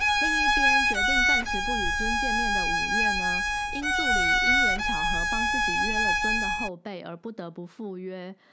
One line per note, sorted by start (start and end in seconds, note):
0.00 0.94 G#5
0.94 1.42 F#5
1.45 3.82 G#5
3.82 4.77 F#5
4.78 6.69 G#5